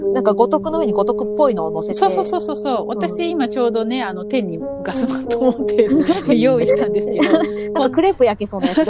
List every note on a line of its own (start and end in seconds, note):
0.00 0.65 G3
0.71 4.59 G#3
4.59 4.92 C#4
4.92 5.24 C4
5.26 5.58 A#3
5.58 5.91 G#3
5.93 6.23 F#3
6.23 6.55 D#3
6.58 7.88 G#3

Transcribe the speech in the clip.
なんか五徳の上に五徳っぽいのを乗せて。そうそうそうそうそう。私、今ちょうどね、あの、手にガスマット持って用意したんですけど。なんかクレープ焼けそうなやつね。